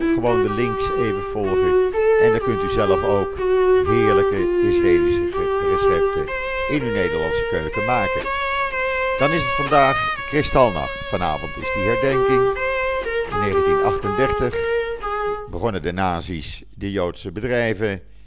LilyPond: \new Staff \with { instrumentName = "viola" } { \time 4/4 \tempo 4 = 124 e'8 fis'8 g'2 fis'4 | a'4 g'2 fis'4 | g'4 f'2 g'4~ | g'4 c''4 ais'2 |
c''4 cis''4 c''4 cis''4 | dis''4 cis''2. | c''4 g'4 c''4 ais'8 gis'8 | g'4 gis'4 ais'4 gis'4 | }